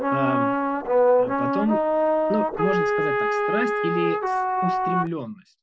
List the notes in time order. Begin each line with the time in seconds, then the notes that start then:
0.00 C#4
0.86 B3
1.27 C#4
1.67 D#4
2.58 G#4
4.22 F#4